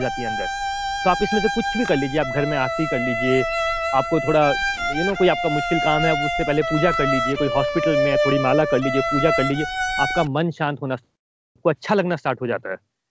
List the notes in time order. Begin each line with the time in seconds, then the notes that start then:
0.00 G5
2.21 E5
4.41 G5
4.77 F5
4.93 G5
5.14 F5
6.60 E5
7.35 D5
8.81 E5
9.53 F#5